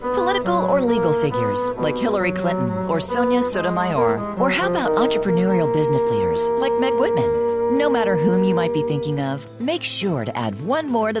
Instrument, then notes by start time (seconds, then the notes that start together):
bassoon
0.01 B3
0.43 F#3
0.86 A#3
1.30 B3
1.75 B2
2.18 F#3
3.07 B3
3.52 G#3
3.95 A#3
4.16 G#3
4.36 F#3
4.59 F3
4.82 D#3
5.26 A#3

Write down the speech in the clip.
Political or legal figures like Hillary Clinton or Sonia Sotomayor? Or how about entrepreneurial business leaders like Meg Whitman? No matter whom you might be thinking of, make sure to add one more to